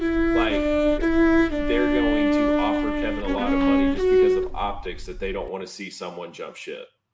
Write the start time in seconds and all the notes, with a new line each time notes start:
0.00 E4
0.49 D4
1.01 E4
1.50 D4
3.25 C#4
3.38 B3
3.45 C#4
3.96 F#4